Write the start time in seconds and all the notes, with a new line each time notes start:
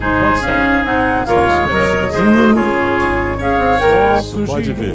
0.00 G#3 D#4 G#4 C5
0.40 C#4 F5
0.84 C4 D#4 F#5
1.25 A#3 F4 C#5 F5
1.47 G#3
1.70 F#3 A#4 D#5
2.09 G#3 G#4 C5
2.33 F#4
2.53 C#3 F4 G#4 C#5
3.37 C#4 G#4 C#5 F5
3.58 C4
3.77 A#3 A#4 G5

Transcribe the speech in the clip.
pode sair. Nós estamos esperando você. Surgir pode ver.